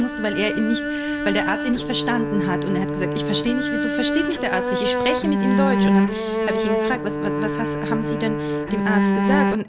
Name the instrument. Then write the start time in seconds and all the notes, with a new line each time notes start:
cello
0.00 D4
1.76 D3
3.45 D4
4.36 B3
5.21 G3
6.08 A3
6.93 D3
8.68 G3